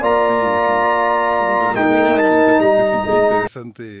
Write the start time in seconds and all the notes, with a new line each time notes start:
0.00 A#3 F4 D5 A#5
1.74 D#4 A#4 G5
2.18 A5
2.58 G3 D#5 A#5
3.05 G#3